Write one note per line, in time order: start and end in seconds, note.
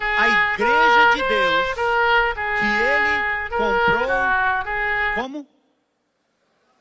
0.00 0.58 G#4
0.60 1.17 A#4
1.17 1.75 C5
1.76 2.34 A#4
2.36 3.51 G#4
3.51 4.07 A#4
4.07 4.64 F#4
4.64 5.23 G#4